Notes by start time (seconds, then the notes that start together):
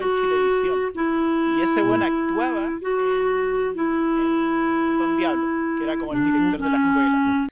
0.00 F#4
0.95 E4
2.81 F#4
3.74 E4
6.09 D4
6.58 C#4